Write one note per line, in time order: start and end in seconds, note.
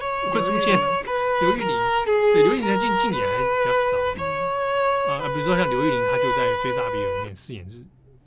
0.00 1.03 C#5
1.06 1.58 B4
1.59 2.06 A#4
2.06 2.58 G#4
2.61 3.12 A#4
3.12 4.15 B4
4.18 5.19 C#5
5.19 7.26 B4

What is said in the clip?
会出现刘玉玲？对，刘玉玲在近近年还比较少了，嗯、啊，比如说像刘玉玲，她就在《追杀比尔》里面饰演日，